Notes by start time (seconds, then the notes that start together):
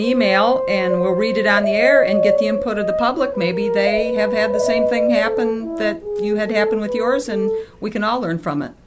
0.00 C5
1.67 C#5
2.69 D#5
3.14 C#5
3.33 B4
3.51 A#4
3.90 B4
5.20 A4
5.59 E4
6.01 G#4
6.44 A4
6.84 B4
7.26 A4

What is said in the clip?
email and we'll read it on the air and get the input of the public. Maybe they have had the same thing happen that you had happen with yours and we can all learn from it.